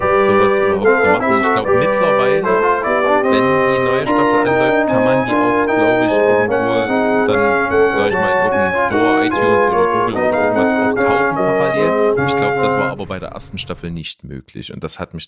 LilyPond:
<<
  \new Staff \with { instrumentName = "trumpet" } { \time 4/4 \tempo 4 = 148 d''2 f''4 e''4 | d''2 c''4 d''4 | dis''2 ais''4 g''4 | gis''2 g''4 gis''4 |
fis''2 f''4 fis''4 | a''4 gis''4 fis''4 gis''4 | cis''4 dis''8 f''8 fis''4 f''4 | dis''2 f''2 | }
  \new Staff \with { instrumentName = "horn" } { \time 4/4 b'2 a'4 g'8 a'8 | b'2 a'4 g'4~ | g'2 ais'2 | c''4 ais'2 c''4 |
cis''4 gis'2 a'8 b'8 | cis''2 ais'4 b'4 | ais'8 gis'8 fis'8 gis'8 a'8 gis'4. | ais'4 gis'2. | }
  \new Staff \with { instrumentName = "trombone" } { \time 4/4 g'2 c'8 d'8 e'8 fis'8 | g'2 e'8 f'8 e'8 d'8 | c'2 f'4 dis'4~ | dis'4 f'4 dis'2 |
cis'4 dis'4 cis'2 | fis'4. f'8 fis'4 f'4~ | f'4 dis'2 cis'4~ | cis'4 c'4 cis'4 c'4 | }
  \new Staff \with { instrumentName = "tuba" } { \time 4/4 g2 a8 b8 c'4 | g2 a4 b4 | c'2 d'4 dis'8 d'8 | c'4 d'4 dis'4 gis4 |
ais4 c'4 cis'4 a8 gis8 | fis4 cis'4 dis'4 gis4 | ais4 b4 c'4 cis'4 | fis4 gis4 cis2 | }
>>